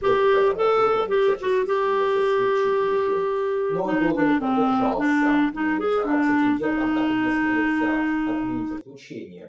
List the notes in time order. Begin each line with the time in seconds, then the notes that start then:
0.01 G4
0.55 A4
1.08 G4
1.40 F#4
1.66 G4
3.84 D#4
4.14 D4
4.39 C4
4.97 D4
5.52 D#4
5.79 G#4
6.05 D4
6.59 D#4